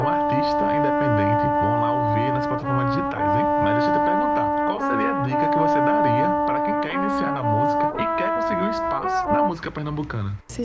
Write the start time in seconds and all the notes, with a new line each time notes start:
0.00 D4
2.62 C#4
3.17 D4
4.79 C#4
5.29 D4
6.91 C#4
7.40 D4
7.95 E4
9.02 F#4
9.26 D4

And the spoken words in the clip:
um artista independente, vão lá ouvir nas plataformas digitais, hein? Mas deixa eu te perguntar, qual seria a dica que você daria para quem quer iniciar na música e quer conseguir um espaço na música pernambucana? Se